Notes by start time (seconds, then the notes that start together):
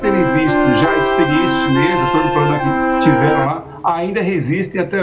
0.00 C4 E4 C5 G5
0.43 D4 F4
0.84 E4 G4
1.28 C4 E4
1.72 F4 A5
2.59 C4 E4 G5
3.03 A#4